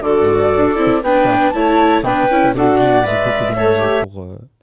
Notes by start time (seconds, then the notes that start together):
0.00 D3 F#4 A4 D5
0.56 D4
0.76 C4 E4
1.02 B3 D4 B4 G5
1.49 A3 E4 C#5 A5
2.03 B3 D4 B4 G5
2.30 C#4 E4
2.55 D4 F#4 A4 F#5
2.77 D5
3.03 G#3 B4 E5
3.55 A3 A4 C#5
3.78 G4